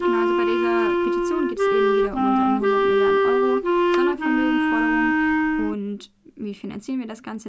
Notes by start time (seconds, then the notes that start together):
0.00 F4
1.56 G4
2.12 C4
2.60 G4
3.62 F4
4.18 D#4